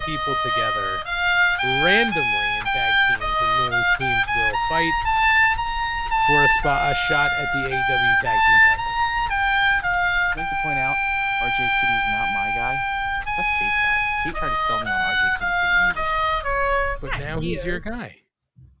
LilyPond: \new Staff \with { instrumentName = "oboe" } { \time 4/4 \tempo 4 = 113 dis''2 f''4 g''4 | gis''4 g''4 dis''4 f''8 g''8 | gis''8 ais''4 a''4 ais''4 a''8~ | a''8 f''2 g''4 a''8~ |
a''8 ais''4 g''4 f''4 g''8~ | g''1~ | g''4 gis''2 dis''4 | fis''4 f''4 dis''4 cis''4 | }